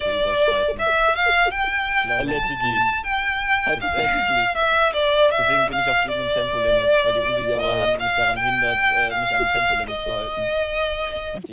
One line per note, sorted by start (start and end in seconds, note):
0.00 0.76 D5
0.78 1.15 E5
1.15 1.51 F5
1.51 2.26 G5
2.28 3.03 A5
3.03 3.79 G5
3.80 4.54 F5
4.54 4.92 E5
4.93 5.31 D5
5.31 5.69 E5
5.72 6.08 F5
6.08 7.58 D5
7.58 7.96 D#5
7.99 8.35 F5
8.35 9.10 G5
9.10 9.86 F5
9.87 11.39 D#5